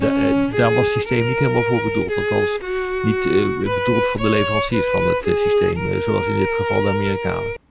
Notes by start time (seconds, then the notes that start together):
0.00 C#4
0.52 G#4
1.04 A#4
2.08 G#4
2.61 F#4
3.64 B4
4.18 C#5
4.70 B4
5.23 G#4
5.75 A#4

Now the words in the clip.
daar was het systeem niet helemaal voor bedoeld. Althans, niet bedoeld van de leveranciers van het systeem, zoals in dit geval de Amerikanen.